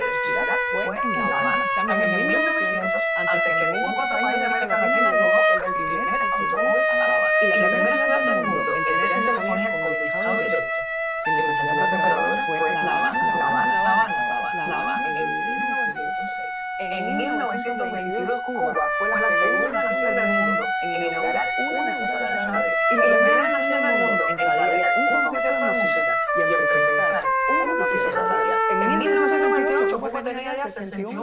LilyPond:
\new Staff \with { instrumentName = "trumpet" } { \time 4/4 \tempo 4 = 64 b'4 cis''4 dis''4 e''4 | fis''4 e''8 dis''8 cis''4 dis''4~ | dis''4 cis''4 e''2 | a''4 gis''4 a''4 gis''4~ |
gis''4 fis''2. | d''4 e''4 fis''2 | e''8 d''8 e''4 f''4 e''4 | d''4 c''8 b'8 a'4 g'4 | }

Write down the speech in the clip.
electricidad fue en La Habana. También en 1900, antes que ningún otro país de América Latina llegó el primer automóvil a La Habana. Y la primera ciudad del mundo en tener telefonía con discado directo sin necesidad de operadora fue La Habana, La Habana, La Habana, La Habana, en 1906. En 1922 Cuba fue la segunda nación del mundo en inaugurar una emisora de radio. y la primera nación del mundo en radiar un concierto de música y en presentar un noticiero radial. En 1928 Cuba tenía ya 61